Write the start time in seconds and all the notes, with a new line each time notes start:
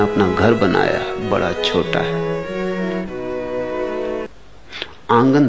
0.00 G#3 G#4 B4 E5
0.61 A#3 F#4 C#5
1.20 B3 D#5
1.53 G#4 B4
1.67 A4
1.82 E3 G#4 C#5
2.43 F#3 F#4 A#4
2.78 E4
3.06 B2 D#4 F#4 B4
3.69 A3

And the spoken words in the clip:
अपना घर बनाया, बड़ा छोटा है। आँगन